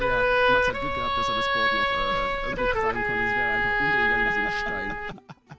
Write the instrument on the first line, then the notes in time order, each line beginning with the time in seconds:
oboe
0.00 B4
0.73 C#5
2.56 B4
2.74 A4
2.94 G#4